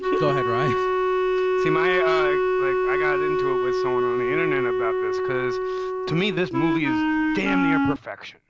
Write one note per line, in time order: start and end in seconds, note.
0.00 6.51 F#4
6.51 6.80 E4
6.81 7.40 D#4
7.41 7.96 C#4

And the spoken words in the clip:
go ahead ryan see, my uh, like I got into it with someone on the internet about this because to me this movie is damn near perfection.